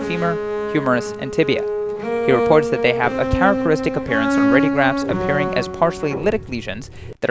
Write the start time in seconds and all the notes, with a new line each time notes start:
0.00 G#3
2.03 A#3
3.06 C4
4.07 C#4
5.10 F#3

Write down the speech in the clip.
femur, humerus, and tibia. He reports that they have a characteristic appearance on radiographs appearing as partially lytic lesions that